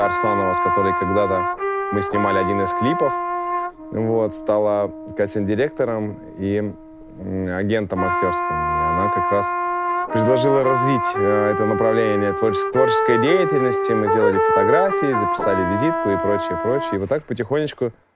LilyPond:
\new Staff \with { instrumentName = "trombone" } { \time 4/4 \tempo 4 = 113 f'2. g'4 | f'2. dis'4~ | dis'1~ | dis'2. f'4~ |
f'2. dis'4 | f'4 g'2. | a'4 g'4. a'16 ais'16 a'4 | g'8 f'8 e'2. | }